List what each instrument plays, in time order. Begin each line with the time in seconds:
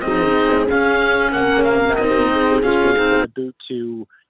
0.00 cello C4, clarinet D#4, horn G#4, oboe D#5
0.65 clarinet C#4, cello C#4, oboe F5
1.31 cello A#3, horn A#4, oboe F#5
1.63 oboe F5
1.96 cello C4, clarinet D#4, oboe D#5
2.32 horn G#4
2.62 cello C#4, clarinet F4, oboe F5
2.94 cello C4, clarinet D#4